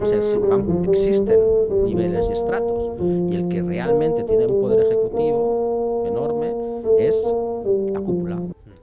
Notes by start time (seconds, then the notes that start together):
0.00 G#3
0.41 G3
0.67 F3
0.86 G3
1.26 A3
1.69 G3
1.92 F3
2.13 A#3
2.98 F3
3.85 A#3
4.27 A3
4.47 G3
4.67 A3
5.13 A#3
6.84 A3
7.23 A#3
7.64 G3
8.06 F3